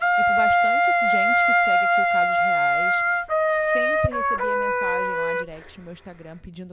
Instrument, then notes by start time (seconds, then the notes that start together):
trumpet
0.00 F5
3.29 D#5
4.11 C#5
4.39 B4